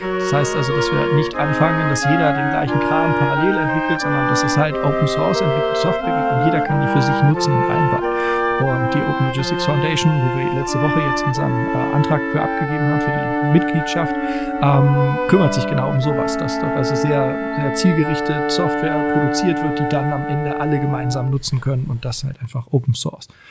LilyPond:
<<
  \new Staff \with { instrumentName = "flute" } { \time 4/4 \tempo 4 = 90 cis''2 dis''4 f''8 fis''8 | gis''4 g''2 dis''4 | e''4 f''4 g''4 a''4 | g''2 a''2~ |
a''2~ a''8 g''8 fis''4~ | fis''2. e''4~ | e''2. fis''4~ | fis''1 | }
  \new Staff \with { instrumentName = "oboe" } { \time 4/4 ais'2 gis'2 | ais'4. c''8 d''4 c''4~ | c''2 ais'4 a'4 | d''4 c''2. |
d''4 a'2.~ | a'2 b'2 | a'1~ | a'1 | }
  \new Staff \with { instrumentName = "clarinet" } { \time 4/4 fis'4 f'4 dis'4 cis'8 dis'8 | f'4 dis'4 d'4 g'4~ | g'4 c'8 d'8 e'4 f'4~ | f'4 e'4 f'2~ |
f'4 e'2 d'4~ | d'1 | cis'2. d'4~ | d'1 | }
  \new Staff \with { instrumentName = "bassoon" } { \time 4/4 fis8 gis8 ais4 c'4 cis'4 | d'4 dis'4 b4 c'4 | ais4 a4 g4 f4 | ais4 c'4 f4 f'4 |
d'4 cis'2 d'4~ | d'4 cis'4 b4 g4 | a2. d4~ | d1 | }
>>